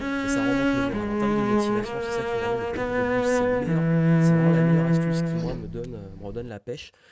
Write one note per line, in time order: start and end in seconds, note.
0.00 0.91 C#4
0.92 1.83 G#3
1.83 2.74 A#3
2.76 3.66 B3
3.66 5.48 E3